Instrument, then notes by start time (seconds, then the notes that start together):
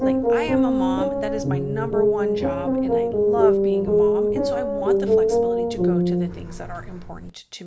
tuba
0.00 C4
0.23 A#3
0.48 C4
0.97 C#4
1.44 C#3
1.91 G#3
2.42 C#4
2.64 C4
2.88 A#3
3.12 G#3
3.37 G3
3.86 G#3
4.36 C#4
4.84 G3
5.07 A3
5.29 A#3
5.78 F3